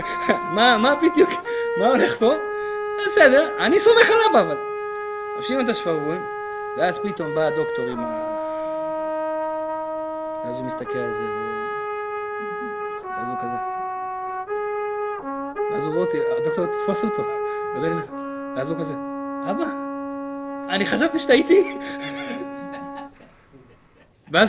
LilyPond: \new Staff \with { instrumentName = "trombone" } { \time 4/4 \tempo 4 = 83 f'2 ais'4 gis'4~ | gis'1~ | gis'2 ais'4 dis'4~ | dis'2. gis'4~ |
gis'2 fis'2 | gis'4 cis'8 gis'8 ais'4 gis'4~ | gis'4 cis'2.~ | cis'1 | }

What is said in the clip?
מה, מה בדיוק, מה הולך פה? בסדר, אני סומך על אבא אבל. מבשילים את השרוול, ואז פתאום בא הדוקטור עם ה... ואז הוא מסתכל על זה, ו... ואז הוא כזה. ואז הוא רואה אותי, הדוקטור תתפוס אותו. ואז הוא כזה, אבא, אני חשבתי שאתה איתי. ואז